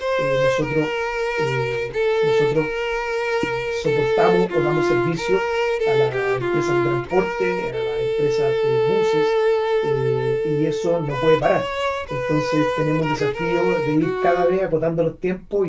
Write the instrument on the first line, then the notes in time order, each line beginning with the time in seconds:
violin
0.00 C5
0.61 A#4
1.93 A4
2.55 A#4
3.84 A4
4.49 F4
5.16 A#4
5.79 A4
6.12 G4
6.40 F4
7.09 A#4
7.72 A4
11.09 B4
11.42 C#5
12.07 B4
13.01 A#4
13.18 G#4
13.33 A#4
14.01 F#4